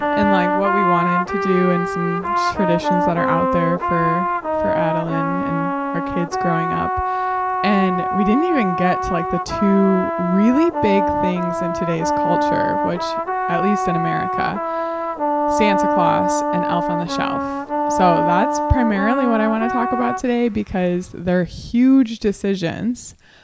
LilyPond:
\new Staff \with { instrumentName = "trombone" } { \time 4/4 \tempo 4 = 95 d'4 f'4 g'4. f'8 | dis'8 d'8 c'4 f'4 dis'4 | cis'2 fis'2~ | fis'2. e'4~ |
e'4 d'4 e'4 d'4~ | d'8 e'8 fis'2 e'4 | d'2. cis'4 | d'2 cis'4 fis'4 | }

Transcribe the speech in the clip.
and like what we wanted to do and some traditions that are out there for for Adalynn and our kids growing up. And we didn't even get to like the two really big things in today's culture, which at least in America, Santa Claus and Elf on the Shelf. So that's primarily what I want to talk about today because they're huge decisions.